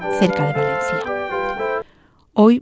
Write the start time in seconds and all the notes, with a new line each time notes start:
0.00 G3 D4 B4 G5
0.28 F5
0.53 A3 A4 C5
1.03 B3 G4 D5 G5
1.30 G3 F4 B4
1.57 A3 E4 C5